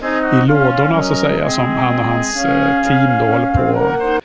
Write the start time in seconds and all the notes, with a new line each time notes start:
0.00 C4 D#4 G#4 D#5
0.22 F#4
0.47 C#4 F4 F5
0.92 F#3 A#4 D#5
1.40 G#3 C4 G#4
2.33 C#4 F5
2.83 C#3
3.27 C#4
3.55 C4
3.73 A#3 A#4 F#5
3.99 D#4 C5